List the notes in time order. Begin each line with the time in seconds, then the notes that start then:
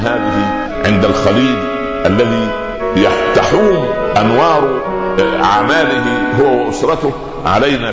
0.00 C4 D#4 D#5 G#5
0.67 C#4 G#4 C#5 E5
2.08 G#3 B4
2.77 A#3 F#4 C#5
3.46 B3 D#5
3.80 G#4 B4
3.98 A4
4.14 E3 G#4 C#5
4.83 F#3 F#4 A#4
5.15 E4
5.51 B2 D4 F#4 B4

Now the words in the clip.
هذه عند الخليل الذي تحوم أنوار أعماله هو وأسرته علينا